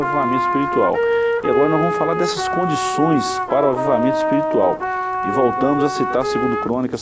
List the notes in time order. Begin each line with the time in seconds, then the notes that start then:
0.01 F4
0.93 A#4
1.43 G#4
2.37 F#4
3.48 E4
3.75 D#4
4.79 F#4
6.20 G#4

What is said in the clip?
avivamento espiritual. E agora nós vamos falar dessas condições para o avivamento espiritual. E voltamos a citar 2 Crônicas